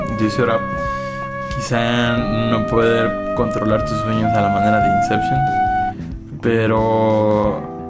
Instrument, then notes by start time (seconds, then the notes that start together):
flute
0.00 C#5
1.70 D#5
4.22 F5
5.06 F#5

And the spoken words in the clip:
dice ahora, quizá no poder controlar tus sueños a la manera de Inception, pero